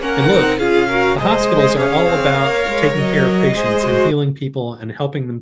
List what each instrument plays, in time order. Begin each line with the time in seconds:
0.00 cello A#3, viola C#4, violin A#4 F#5
0.30 cello C4, viola D#4
0.58 cello C#4, viola F4, violin G#4 F5
0.87 viola F#4, violin A#4
1.17 cello G#3, viola G#4, violin C5 D#5
1.76 cello C#4, violin C#5 F5
2.06 cello C4
2.33 cello A#3, viola A#4
2.67 cello G#3
2.93 cello F#3, violin D#5
3.53 cello G#3, viola G#4, violin C5
3.83 viola F#4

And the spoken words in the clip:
And look the hospitals are all about taking care of patients and healing people and helping them